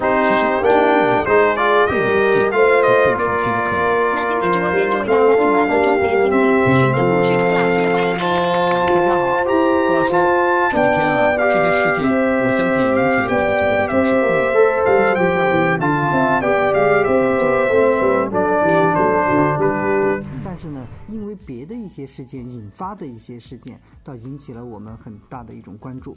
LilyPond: <<
  \new Staff \with { instrumentName = "trumpet" } { \time 4/4 \tempo 4 = 95 c''4 g''4 c''8 d''8 dis''4 | f''8 dis''8 d''2 c''4 | f''2 e''4 f''4~ | f''4 a''2 ais''4 |
a''4 g''4 f''4 e''4~ | e''8 f''8 g''4 e''4. f''8 | g''4 a''4 g''8 f''8 e''4~ | e''4 d''4 c''4 b'4 | }
  \new Staff \with { instrumentName = "horn" } { \time 4/4 g'2 gis'4 ais'4 | c''4 ais'2. | a'4 g'2 a'4~ | a'4 c''2.~ |
c''4 d''2 c''4~ | c''4 d''4 c''2~ | c''4 f''8 e''8 d''4 c''4~ | c''8 b'8 a'8 g'8 a'8 fis'8 g'4 | }
  \new Staff \with { instrumentName = "trombone" } { \time 4/4 dis'4 d'4 dis'8 f'8 g'4 | f'1 | c'8 f'8 d'8 ais8 c'2~ | c'4 f'2 g'4 |
f'4 d'4 g'2~ | g'2. a'4 | g'4 f'4 g'2 | c'4 d'2. | }
  \new Staff \with { instrumentName = "tuba" } { \time 4/4 c'4 ais4 gis4 g4 | a4 ais2 f8 g8 | a8 d'8 ais8 g8 c'8 c8 f4~ | f2 f'4 e'4 |
f'4 b2 c'4~ | c'4 b4 c'8 ais8 a8 g8 | f8 e8 d8 c'8 b8 gis8 c'8 b8 | a8 g8 fis8 e8 fis8 d8 g4 | }
>>